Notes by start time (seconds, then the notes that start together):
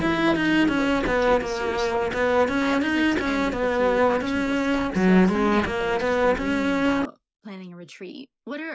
0.00 E4
0.35 D#4
0.68 C#4
1.06 B3
1.41 A#3
2.13 B3
2.48 C#4
2.81 D#4
3.19 C#4
3.52 B3
4.21 C#4
4.95 F#3
5.28 G#3
5.65 A#3
6.00 B3
6.37 C#4